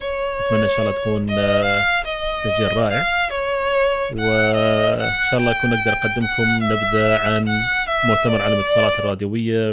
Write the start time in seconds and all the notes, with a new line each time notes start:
0.00 C#5
1.28 D#5
1.62 F5
2.04 D#5
2.89 F5
3.30 C#5
4.17 F#5
4.53 D#5
4.99 F#5
5.37 G5
6.21 F#5
6.60 E5
7.46 F#5
7.86 E5
8.27 D5